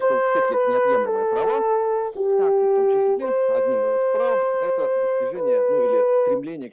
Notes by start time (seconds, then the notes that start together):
0.00 C5
0.53 B4
1.05 A4
2.15 G4
3.20 C5
5.35 B4